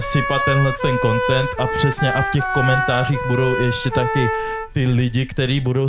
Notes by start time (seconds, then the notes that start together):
0.00 C#5
0.78 B4
1.55 A4
1.97 G4
2.37 F#4
3.12 B4
3.90 A4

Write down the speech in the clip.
sypat tenhle ten content a přesně a v těch komentářích budou ještě taky ty lidi, kteří budou